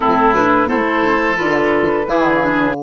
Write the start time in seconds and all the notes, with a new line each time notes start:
0.00 A2 C4 E4 A4
0.34 D4 B4
0.67 A3 E4 A4 C5
1.35 D3 F4 B4
2.06 E3 E4 G#4
2.41 D4